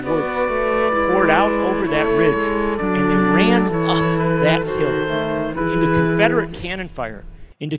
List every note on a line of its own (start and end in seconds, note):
0.00 0.48 B3
0.00 0.91 F#4
0.00 1.86 B4
0.00 1.85 D5
0.48 0.92 A3
0.91 1.85 G#3
0.91 2.76 E4
1.85 2.32 A3
1.85 5.55 A4
1.85 2.77 C#5
2.33 2.79 G#3
2.77 3.69 F#3
2.77 3.70 D4
2.77 3.69 D5
3.69 4.62 E3
3.69 4.62 E4
3.69 4.18 C#5
4.18 4.64 B4
4.62 5.55 D#3
4.62 5.06 F#4
4.62 5.55 C5
5.06 5.52 A3
5.53 6.45 E4
5.53 6.49 G#4
5.53 6.47 B4
5.60 6.52 E3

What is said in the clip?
woods poured out over that ridge and they ran up that hill into Confederate cannon fire, into